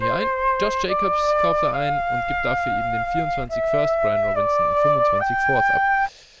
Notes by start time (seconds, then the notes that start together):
0.00 C5
0.87 D5
1.72 F5
3.49 E5
4.35 D5
5.20 G5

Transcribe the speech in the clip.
hier ein? Josh Jacobs kauft er ein und gibt dafür eben den 24 First Brian Robinson und 25 Fourth ab.